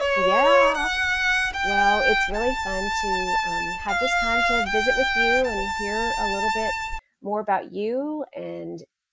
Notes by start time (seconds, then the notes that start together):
0.00 C#5
0.74 F#5
1.53 G5
2.34 A5
3.88 F5
4.65 G5
5.44 A5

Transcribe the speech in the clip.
Yeah. Well, it's really fun to um, have this time to visit with you and hear a little bit more about you and